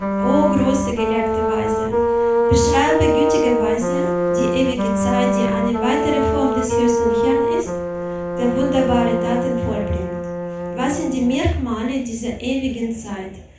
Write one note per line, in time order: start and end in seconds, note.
0.00 0.94 G3
0.96 1.90 A3
1.90 2.83 A#3
2.83 3.78 D#3
3.80 4.75 F3
4.77 5.72 G3
5.72 6.68 A3
6.68 7.63 A#3
7.65 11.43 F3